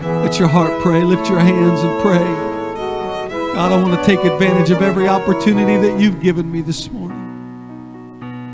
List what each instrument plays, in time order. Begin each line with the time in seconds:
0.00 double bass E3, saxophone B3 G#4, violin E5
0.53 double bass G#3, saxophone E4 B4
1.09 double bass A3, saxophone A4, violin C#5
2.20 double bass G#3
2.75 saxophone F#4, violin D#5
3.01 double bass F#3
3.29 double bass G#3, saxophone E4 B4, violin E5
3.56 double bass A#3, saxophone C#4 C#5
3.86 double bass B3, saxophone D4, violin D5
4.12 saxophone F#4 B4
4.40 double bass E3, saxophone G4, violin C#5
4.67 saxophone C#4 A#4, violin D5
4.81 saxophone G#4, violin E5
4.96 double bass F#3, saxophone F#4 A#4, violin C#5
5.23 saxophone E4
5.50 double bass B2, saxophone D#4 F#4, violin B4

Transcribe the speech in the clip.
Let your heart pray. Lift your hands and pray. God, I want to take advantage of every opportunity that you've given me this morning.